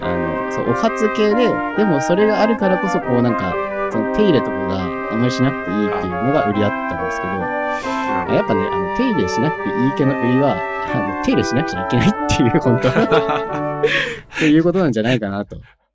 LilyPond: <<
  \new Staff \with { instrumentName = "flute" } { \time 4/4 \tempo 4 = 138 c''4. d''8 dis''4 f''4 | g''4 gis''4 g''8 f''8 dis''4 | d''4 c''2 dis''4~ | dis''2 f''4 g''4~ |
g''2 a''4 ais''4~ | ais''4 a''4 ais''4 a''4~ | a''2 g''2 | fis''4 e''2 d''4 | }
  \new Staff \with { instrumentName = "trumpet" } { \time 4/4 g'2 c''4 ais'4~ | ais'4 c''4 d''4 g'8 c''8~ | c''8 b'8 g'2 c''4~ | c''2 cis''4 c''4 |
cis''4 d''4 c''4 ais'8 c''8 | d''2. dis''4 | e''4 d''8 c''8 b'4 a'4~ | a'4 b'4 a'2 | }
  \new Staff \with { instrumentName = "trombone" } { \time 4/4 dis'4. f'8 g'4 f'4 | dis'2 d'4 dis'8 f'8 | g'4 dis'2 g'4~ | g'4 gis'2 e'4~ |
e'4 d'4 e'8 fis'8 g'4~ | g'4 a'4 g'2~ | g'4 fis'4 g'4 e'4 | d'4. cis'16 b16 cis'4 fis'4 | }
  \new Staff \with { instrumentName = "tuba" } { \time 4/4 c'2. d'4 | dis'4 c'4 b4 c'4 | g4 c'2~ c'8 cis'8 | c'4 gis4 cis'4 c'4 |
ais4 b4 c'4 g8 a8 | g4 fis4 g4 c'4 | cis'4 d'4 e'4 cis'4 | d'4 g4 a4 d4 | }
>>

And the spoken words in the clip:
あの、そう、お初系で、でもそれがあるからこそ、こうなんか、その手入れとかがあんまりしなくていいっていうのが売りだったんですけど、あやっぱね、あの、手入れしなくていい系の売りは、あの、手入れしなくちゃいけないっていう、本当は、っていうことなんじゃないかなと。